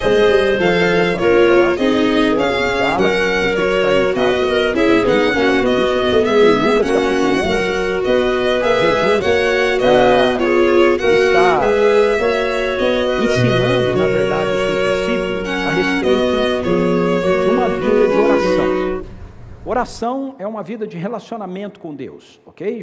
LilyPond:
<<
  \new Staff \with { instrumentName = "violin" } { \time 4/4 \tempo 4 = 101 dis''4 f''4 cis''4 dis''4 | f''4 fis''4 cis''4 dis''4 | e''8 fis''4 dis''4 e''4 fis''8~ | fis''4. dis''4 e''4 fis''8~ |
fis''8 dis''4 cis''4 fis''4 e''8~ | e''4. dis''2 cis''8~ | cis''2 fis''4 dis''4 | cis''2 b'2 | }
  \new Staff \with { instrumentName = "clarinet" } { \time 4/4 c''2 ais'4 gis'4~ | gis'4 ais'2 b'8 ais'8 | gis'4 fis'4. gis'4 fis'8~ | fis'8 ais'4 b'2 cis''8~ |
cis''8 b'4 gis'4 ais'4 b'8~ | b'8 cis''4. b'16 ais'16 b'4 ais'8~ | ais'2. fis'4 | gis'4 fis'4. f'8 fis'4 | }
  \new Staff \with { instrumentName = "viola" } { \time 4/4 gis'4 a'4 f'4 dis'4 | cis'2 fis'2 | e'8 dis'8 cis'8 b2 cis'8~ | cis'8 fis'2 gis'4 fis'8~ |
fis'4. f'4 fis'4 gis'8~ | gis'8 fis'2.~ fis'8~ | fis'2 cis'4 b4~ | b4 ais4 b8 cis'8 dis'4 | }
  \new Staff \with { instrumentName = "tuba" } { \time 4/4 gis8 g8 f4 ais4 c'4 | cis'4 fis2 b4 | cis'8 b8 ais8 b8. a16 gis4 ais8~ | ais8 fis4 b4 ais8 gis8 ais8~ |
ais8 b2 ais4 gis8~ | gis8 ais4 b4 b,4 fis8~ | fis2. b4 | f4 fis4 gis4 fis4 | }
>>